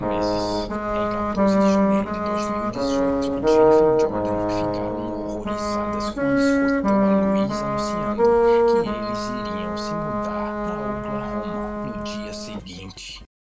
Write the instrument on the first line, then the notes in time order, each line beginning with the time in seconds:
bassoon
0.00 G#2
0.68 G#3
1.35 G3
2.04 G#3
2.73 C#3
3.41 D#3
4.08 G#2
5.44 G#3
6.15 C#4
6.82 G3
7.48 G#3
8.16 A#3
8.84 G#3